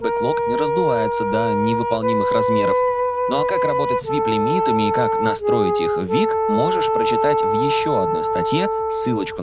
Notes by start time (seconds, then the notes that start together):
0.00 A#4
2.00 B4
4.03 A4
5.38 G#4
6.06 A4